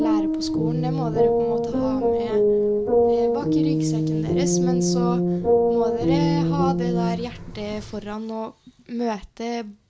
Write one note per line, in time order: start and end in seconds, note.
0.00 0.55 D#4
0.55 1.12 D#3
1.15 1.72 A#3
1.72 2.01 C4
2.01 2.29 A#3
2.29 2.86 G#3
2.86 3.41 A#3
3.41 4.27 D#3
4.28 5.42 F3
5.44 6.01 A#3
6.01 6.57 E3
6.57 7.15 F3